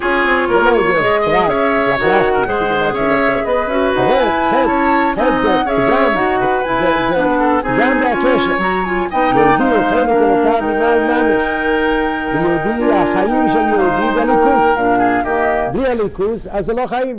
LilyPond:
<<
  \new Staff \with { instrumentName = "flute" } { \time 4/4 \tempo 4 = 122 cis''2 dis''4 e''4 | fis''2 e''4 dis''8 e''8 | fis''8 gis''4 a''4 gis''8 fis''8 e''8~ | e''8 fis''4 gis''4 fis''4 gis''8~ |
gis''4. ais''8 gis''8 g''4 f''8~ | f''4. g''2~ g''8~ | g''2 gis''4 g''4 | f''8 g''16 gis''16 g''4 f''4 dis''4 | }
  \new Staff \with { instrumentName = "oboe" } { \time 4/4 gis'4 ais'8 cis''4 dis''8 cis''4~ | cis''8. ais'16 c''4 cis''4 b'4~ | b'4. cis''4 dis''4 cis''8~ | cis''4 b'2 a'8 gis'8~ |
gis'8 cis''2 dis''8 d''8 c''8~ | c''8 ais'2.~ ais'8~ | ais'1 | c''4 ais'4. gis'8 g'4 | }
  \new Staff \with { instrumentName = "clarinet" } { \time 4/4 f'2 gis'2 | fis'4 gis'2~ gis'8 fis'8~ | fis'8 e'2 dis'4 gis'8~ | gis'8 fis'4 e'4 d'4 dis'8~ |
dis'8 f'4 fis'8 f'8 dis'4.~ | dis'8 d'4 dis'2~ dis'8~ | dis'2 f'4 dis'4~ | dis'2 d'4 ais4 | }
  \new Staff \with { instrumentName = "bassoon" } { \time 4/4 cis'8 c'8 ais4 gis4 cis'4 | dis4 gis4 cis'4 b8 cis'8 | dis'8 e'4 cis'4 c'4 cis'8~ | cis'8 dis'4 e'4 b4 c'8~ |
c'8 cis'4 fis4 b8 ais8 gis8~ | gis8 ais4 dis2~ dis8~ | dis4 dis'4 d'4 dis'4 | gis4 ais4 ais,4 dis4 | }
>>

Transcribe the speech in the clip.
זה לא איזה פרט, התלכלכתי, עשיתי משהו לא טוב. פרט, חטא, חטא זה פגם, זה, זה, זה פגם בהקשר. יהודי הוא חלק אלוקה ממעל ממש. ויהודי, החיים של יהודי זה ליכוס. בלי הליכוס, אז זה לא חיים.